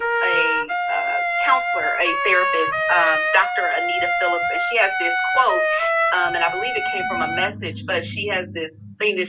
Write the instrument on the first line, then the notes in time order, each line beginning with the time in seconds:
trumpet
0.00 A#4
0.68 F5
2.04 C#5
2.71 D#5
3.40 F5
4.79 F#5
5.48 D#5
5.79 E5
6.14 F#5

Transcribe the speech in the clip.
a uh, counselor, a therapist, um, Dr. Anita Phillips, and she has this quote, um, and I believe it came from a message, but she has this thing that